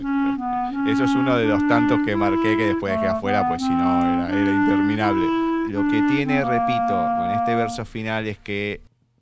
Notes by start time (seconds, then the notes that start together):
0.00 C#4
0.36 B3
0.70 C#4
1.40 D4
2.10 E4
2.84 A3
3.23 B3
3.57 C4
4.26 D4
4.98 E4
5.71 D4
6.22 C4
6.40 A#3